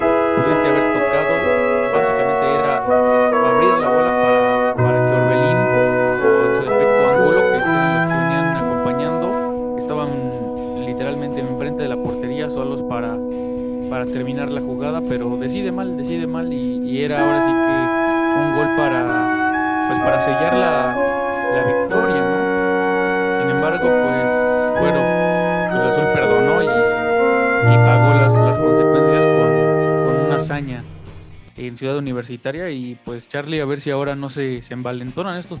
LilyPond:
<<
  \new Staff \with { instrumentName = "trumpet" } { \time 4/4 \tempo 4 = 63 e''2. dis''8 cis''8 | dis''4 b'2 e''8 fis''8 | g''8 gis''8 fis''2.~ | fis''1~ |
fis''2 gis''2 | fis''8 gis''2~ gis''8 fis''4~ | fis''2 gis''4 fis''4 | f''4.~ f''16 dis''2~ dis''16 | }
  \new Staff \with { instrumentName = "horn" } { \time 4/4 b'4 cis''2 b'8 ais'8 | b'4 fis'2 gis'8 a'8 | b'1~ | b'1~ |
b'1~ | b'4 dis''4 cis''8 b'8 ais'4~ | ais'4 b'2 ais'4~ | ais'4. gis'8 g'2 | }
  \new Staff \with { instrumentName = "trombone" } { \time 4/4 gis'2 fis'4. e'8 | fis'4 dis'4. cis'8 b4 | e'2 dis'2~ | dis'1~ |
dis'2 e'2 | fis'2 f'4 cis'4~ | cis'4 dis'2.~ | dis'8 c'8 d'4 ais2 | }
  \new Staff \with { instrumentName = "tuba" } { \time 4/4 e'8 dis'8 cis'8 b8 ais4 b4~ | b4 b,4 b8 a8 gis8 fis8 | e4 b2.~ | b1~ |
b2 e'2 | dis'4 cis'8 b8 cis'4 fis4~ | fis4 b4 f4 fis8 gis8 | ais4 ais,4 dis2 | }
>>